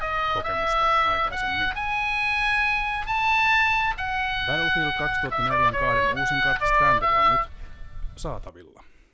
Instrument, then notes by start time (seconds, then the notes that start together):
oboe
0.00 D#5
0.43 E5
1.31 F#5
1.75 G#5
3.06 A5
3.97 F#5
5.30 E5
5.49 D5
5.72 C#5
6.15 F#5
6.60 D5
7.01 E5